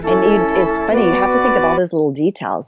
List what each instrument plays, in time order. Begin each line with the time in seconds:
0.00 tuba A3, saxophone C#4, flute E4, oboe A4
0.89 tuba B3, saxophone F#4, flute B4, oboe D5